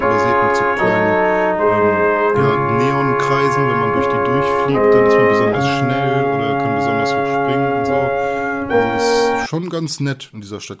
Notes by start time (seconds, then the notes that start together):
0.00 C#4 F4 G#4 C#5
0.77 F#3 D#4 A4
1.57 G#3 G#4 C5
2.34 C#3 F4 C#5
3.94 C#4
4.72 G#3 C4 D#5
5.52 C#3 C#4 F5
7.87 C#4
8.68 A#3 A#4 G5